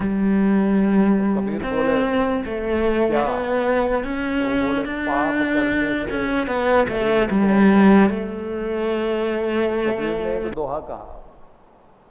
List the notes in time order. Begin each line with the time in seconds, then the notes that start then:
0.00 G3
1.62 C4
2.45 A3
3.25 B3
4.04 C#4
4.85 D4
6.10 C#4
6.46 B3
6.88 A3
7.30 G3
8.09 A3